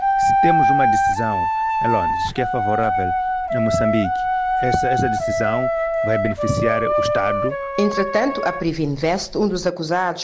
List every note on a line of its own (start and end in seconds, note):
0.00 1.14 G5
1.14 2.30 A5
2.34 3.48 F#5
3.48 4.03 E5
4.03 5.19 F#5
5.19 6.35 E5
6.37 7.49 D5
7.49 8.65 C#5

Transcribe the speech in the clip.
se temos uma decisão em Londres que é favorável a Moçambique, essa, essa decisão vai beneficiar o Estado. Entretanto, a Privinvest, um dos acusados